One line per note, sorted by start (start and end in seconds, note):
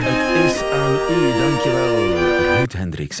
0.00 0.54 C4
0.00 0.27 D#4
0.00 1.06 D#5
0.00 0.53 G#5
0.27 0.54 F4
0.55 2.12 A#3
0.55 1.09 G4
0.55 2.14 A#5
1.06 1.33 F4
1.06 2.65 D5
1.33 1.59 E4
1.64 2.65 F4
2.12 2.65 B3
2.12 2.65 G5